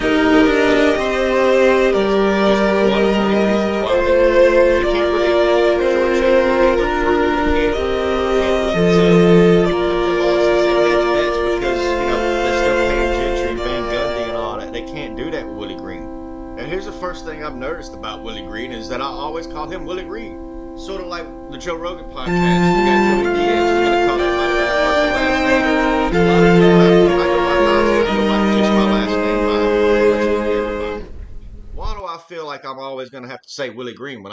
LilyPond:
<<
  \new Staff \with { instrumentName = "violin" } { \time 4/4 \tempo 4 = 62 dis''2 d''4 dis''4 | c''4 d''4 c''4 ais'4 | dis''2 d''2 | f''2 g''2~ |
g''1~ | g''2. a''4 | f''4 g''2 f''8 dis''8 | cis''4 dis''4 c''2 | }
  \new Staff \with { instrumentName = "violin" } { \time 4/4 ais'4 c''4 ais'2 | c''4 ais'2.~ | ais'4 a'4 ais'2 | c''2 d''4 c''4~ |
c''1~ | c''1~ | c''4 d''4 c''8 ais'8 a'4 | ais'2 gis'2 | }
  \new Staff \with { instrumentName = "viola" } { \time 4/4 g'1 | f'1 | g'4 f'2.~ | f'2. e'4~ |
e'1~ | e'2. f'4~ | f'4. dis'16 d'16 dis'4 f'4~ | f'4 dis'2. | }
  \new Staff \with { instrumentName = "cello" } { \time 4/4 dis'8 d'8 c'4 g2 | a4 ais4 c'4 d'4 | c'4 f4 ais2 | a2 ais4 c'4~ |
c'1~ | c'2. f8 g8 | a4 ais4 c'4 f4 | ais8 gis8 g4 gis2 | }
>>